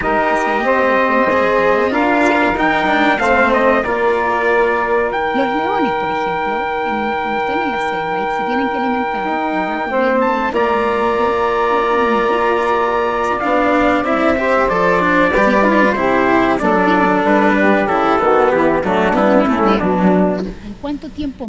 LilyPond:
<<
  \new Staff \with { instrumentName = "trumpet" } { \time 4/4 \tempo 4 = 94 dis''2. f''4 | g''4 f''8 dis''8 d''2 | g''1~ | g''1 |
a''8 ais''2.~ ais''8~ | ais''4 f''4 e''4 d''4~ | d''4 c''4 d''4 b'4 | a'4 g'8 fis'8 e'4 d'4 | }
  \new Staff \with { instrumentName = "saxophone" } { \time 4/4 ais'4 c''2 ais'4~ | ais'4 c''4 ais'2~ | ais'1~ | ais'2.~ ais'8 c''8~ |
c''8 d''2.~ d''8~ | d''2~ d''8 c''4. | b'4 g'4 a'4. g'8~ | g'8 fis'8 e'8 d'4 cis'8 d'4 | }
  \new Staff \with { instrumentName = "cello" } { \time 4/4 g'2 gis'4 f'4 | dis'8 d'8 c'4 f'2 | dis'1~ | dis'1~ |
dis'8 f'2.~ f'8~ | f'4 d'4 e'8 g'8 a'8 d'8 | g'8 f'8 e'4 d'2 | e'8 b4 a8 b8 a16 g16 fis4 | }
  \new Staff \with { instrumentName = "bassoon" } { \time 4/4 dis'4 c'2 d'4 | dis'4 a4 ais2 | dis1~ | dis2~ dis8 dis'4 c'8~ |
c'8 ais2.~ ais8~ | ais4 b4 c'4 f4 | g4 c4 fis4 g4 | cis8 dis8 e8 fis8 g8 a8 b,4 | }
>>